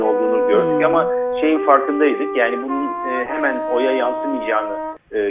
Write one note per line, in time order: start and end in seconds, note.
0.00 1.54 B3
1.54 2.67 G4
2.67 3.24 F4
3.28 4.97 D#4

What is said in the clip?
olduğunu gördük hmm. ama şeyin farkındaydık. Yani bunun e, hemen oya yansımayacağını e,